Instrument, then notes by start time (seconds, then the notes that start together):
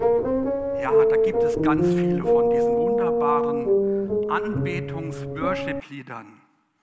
tuba
0.00 A#3
0.23 C4
0.44 C#4
0.88 A3
1.33 A#3
1.56 D#3
1.77 F3
2.24 A#3
3.65 G3
4.08 G#3
4.54 C#3
5.41 C#4